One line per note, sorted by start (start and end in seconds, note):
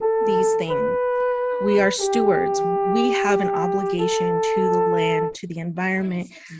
0.01 0.67 A4
0.67 1.98 B4
1.98 3.98 G4
3.98 5.32 A4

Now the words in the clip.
these things. We are stewards. We have an obligation to the land to the environment